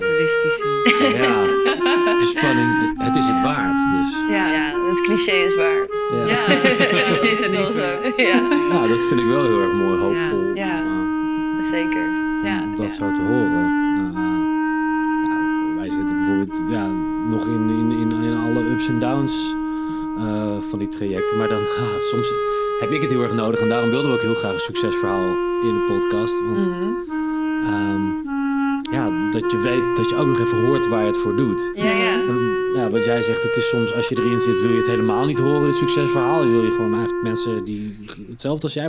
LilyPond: \new Staff \with { instrumentName = "clarinet" } { \time 4/4 \tempo 4 = 51 ais'8 gis'8 g'8 f'8 dis'8 c'8 cis'8 dis'8 | f'8 g'8 gis'2 f'4~ | f'4 dis'2 d'4 | dis'4. d'8 dis'2~ |
dis'2 gis'2 | ais'4 f'2 dis'4 | cis'8 dis'8 f'2 fis'4 | ais'4 fis'4 f'2 | }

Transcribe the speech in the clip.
Fatalistische. Ja, de spanning, het is het waard dus. Ja. Ja, het cliché is waar. Ja. Ja, ja, dat Clichés is niet zo. ja, Ja, dat vind ik wel heel erg mooi, hoopvol Ja. Om, eh, zeker. om Ja, dat ja. zo te horen. Ja, wij zitten bijvoorbeeld ja, nog in, in, in, in alle ups en downs eh, van die trajecten. Maar dan, ah, soms heb ik het heel erg nodig. En daarom wilden we ook heel graag een succesverhaal in de podcast. Want Mhm. ehm, ja, dat je weet dat je ook nog even hoort waar je het voor doet. Ja, ja. En, ja, wat jij zegt, het is soms als je erin zit, wil je het helemaal niet horen, het succesverhaal. Je wil je gewoon eigenlijk mensen die hetzelfde als jij.